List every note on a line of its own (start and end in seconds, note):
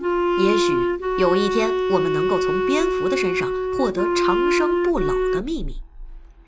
0.00 0.98 F4
0.99 3.94 F#4
3.94 4.93 F4
4.93 5.41 F#4